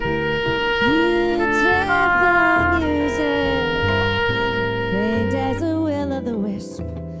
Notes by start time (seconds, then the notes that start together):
0.00 A#4
1.38 A4
1.87 F4
2.80 A#4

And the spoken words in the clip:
Beautiful music faint as a will o' the wisp,